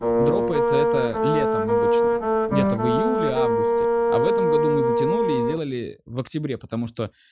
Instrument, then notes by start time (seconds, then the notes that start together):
bassoon
0.00 A#2
0.52 A#3
1.13 A3
1.66 A#3
2.20 A3
2.50 G3
2.77 A3
3.34 A#3